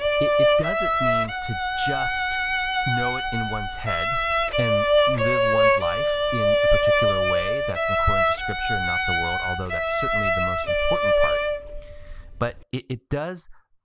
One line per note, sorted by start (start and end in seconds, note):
0.00 0.63 D5
0.63 1.27 E5
1.27 3.85 F#5
3.85 4.50 E5
4.52 5.16 D5
5.18 5.80 C#5
5.80 7.74 D5
7.74 8.37 E5
8.37 9.66 F#5
9.69 10.66 E5
10.66 11.63 D5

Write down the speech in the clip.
it, it doesn't mean to just know it in one's head and live one's life in a particular way that's according to scripture and not the world, although that's certainly the most important part. But it, it does